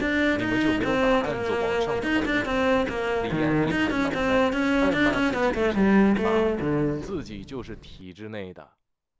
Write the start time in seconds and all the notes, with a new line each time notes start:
0.00 D4
0.39 D#4
0.84 C4
1.24 A#3
2.02 D#4
2.25 D4
2.45 C4
2.88 A#3
3.31 D#3
3.71 D#4
3.90 C#4
4.14 C4
4.52 C#4
4.92 D4
5.13 C#4
5.33 B3
5.54 A3
5.74 G3
6.17 A3
6.60 D3